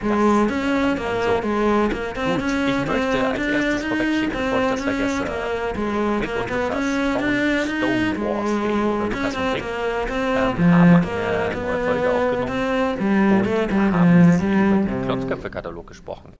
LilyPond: \new Staff \with { instrumentName = "cello" } { \time 4/4 \tempo 4 = 125 gis4 cis'4 ais4 gis4 | ais8 c'8 cis'4 c'4 d'4 | dis'4 c'4 cis'4 ais4 | gis4 ais8 b8 cis'4 d'4 |
dis'4 gis2 cis'8 c'8 | ais4 c'4 f4 ais4 | b2 c'4 g4 | a8 g8 f4 g4 c4 | }